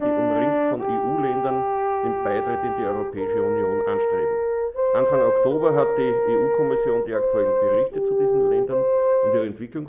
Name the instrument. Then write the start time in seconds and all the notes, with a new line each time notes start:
horn
0.00 D4
0.78 G4
3.17 A#4
4.74 C5
5.50 A#4
7.12 C5
7.92 G4
8.69 C5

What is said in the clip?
die umringt von EU-Ländern den Beitritt in die Europäische Union anstreben. Anfang Oktober hat die EU-Kommission die aktuellen Berichte zu diesen Ländern und ihre Entwicklung